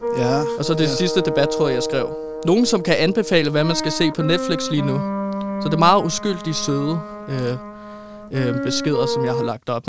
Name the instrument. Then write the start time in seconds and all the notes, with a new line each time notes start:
bassoon
0.00 A#3
0.59 D#3
3.56 D#4
4.17 C4
4.76 G3
5.96 G#3
8.31 C#4
8.91 A#3